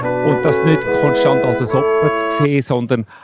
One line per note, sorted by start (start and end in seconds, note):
0.00 0.41 B3
0.00 0.41 D4
0.00 0.83 F#4
0.00 1.68 B4
0.41 0.83 A3
0.41 0.82 C#4
0.82 1.66 G#3
0.82 1.64 B3
0.82 1.66 E4
1.65 2.46 A3
1.65 2.46 E4
1.65 2.07 A4
1.65 2.46 C#5
2.07 2.46 E4